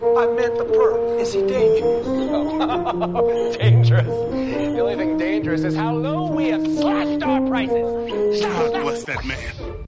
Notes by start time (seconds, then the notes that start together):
0.01 A#3
0.68 A3
0.90 A#3
1.32 G3
1.57 A3
1.80 A#3
2.04 C4
2.27 D4
2.44 D#4
2.71 F4
2.92 F3
3.14 A#3
3.60 A#2
4.07 A#3
4.31 C4
4.52 D4
4.73 A#3
4.95 D#4
5.42 D#3
6.29 D#4
6.76 D4
7.24 C4
7.67 A#3
8.10 G#3
8.56 A#3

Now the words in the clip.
I meant the perp. Is he dangerous? Oh, it's dangerous. The only thing dangerous is how low we have slashed our prices. God bless that man.